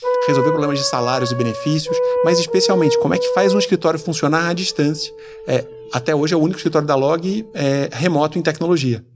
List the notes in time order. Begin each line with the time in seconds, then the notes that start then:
0.02 B4
0.59 C#5
1.85 B4
2.47 A#4
3.11 B4
3.72 A4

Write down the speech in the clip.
resolver problemas de salários e benefícios, mas especialmente como é que faz um escritório funcionar à distância. É, até hoje é o único escritório da Log é, remoto em tecnologia.